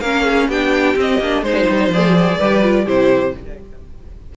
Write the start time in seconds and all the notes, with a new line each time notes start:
0.00 A#3 C#4 A#4 F5
0.24 G#4
0.47 B3 D4 G4 G5
0.95 C4 D#5
1.19 A#3 D4
1.42 G#3 D#4 C5
1.68 G3
1.88 F3 G#4 D5
2.37 G3 G4 B4
2.62 F4
2.85 C3 E4 G4 C5